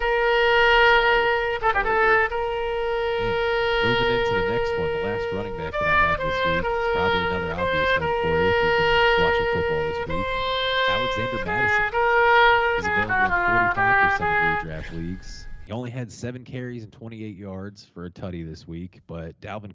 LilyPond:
\new Staff \with { instrumentName = "oboe" } { \time 4/4 \tempo 4 = 131 ais'2.~ ais'8 a'16 g'16 | a'4 ais'2.~ | ais'1~ | ais'8 d''4 c''4 ais'4.~ |
ais'8 c''4 ais'2~ ais'8~ | ais'2 c''2~ | c''4 gis'4 ais'2 | gis'8 fis'8 f'4 g'4 gis'4 | }